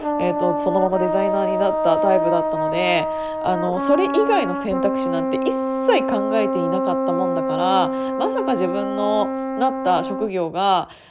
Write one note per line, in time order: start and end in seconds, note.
0.00 0.91 D4
0.91 3.72 D#4
3.74 4.67 C#4
4.67 10.29 C4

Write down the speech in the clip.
えーと、そのままデザイナーになったタイプだったのであのーそれ以外の選択肢なんて一切考えていなかったもんだからまさか自分のなった職業が